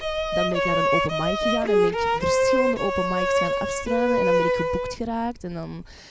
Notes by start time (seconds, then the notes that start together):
0.00 D#5
0.54 C#5
1.09 D#5
1.66 G#4
1.92 A#4
2.20 C5
2.76 C#5
3.86 B4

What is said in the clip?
dan ben ik naar een open mic gegaan en ben ik verschillende open mics gaan afstruimen. En dan ben ik geboekt geraakt. En dan